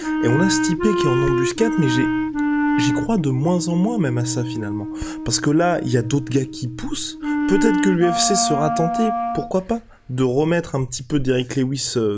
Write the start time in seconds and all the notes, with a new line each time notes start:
0.00 D#4
0.77 F4
1.55 D#4
2.31 D4
3.07 D#4
7.21 D4
7.98 A#3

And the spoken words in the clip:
et on a Stipe qui est en embuscade, mais j'ai j'y crois de moins en moins même à ça finalement. Parce que là, il y a d'autres gars qui poussent. Peut-être que l'UFC sera tenté, pourquoi pas de remettre un petit peu Derek Lewis euh,